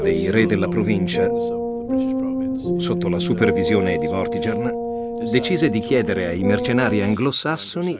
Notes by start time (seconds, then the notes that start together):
0.00 G3
0.39 F3
1.13 A#3
1.88 C4
2.64 F3
3.38 A#3
6.42 B3